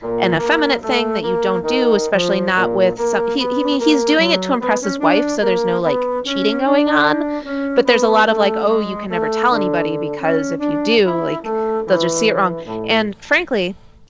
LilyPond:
\new Staff \with { instrumentName = "bassoon" } { \time 4/4 \tempo 4 = 147 ais,4 ais4 a4 ais4 | dis4~ dis16 f4 ais,4 ais8.~ | ais16 b4 ais4 fis4 b8 cis'16~ | cis'16 d'4 ais4 b4 cis'8.~ |
cis'16 d'2 cis'4 b8.~ | b16 a4 gis4 a4 d8.~ | d4 cis'4 d'4 e'4 | a4 e2 a,4 | }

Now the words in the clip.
an effeminate thing that you don't do, especially not with some. He, he I mean, he's doing it to impress his wife, so there's no like cheating going on, but there's a lot of like, oh, you can never tell anybody because if you do, like, they'll just see it wrong. And frankly,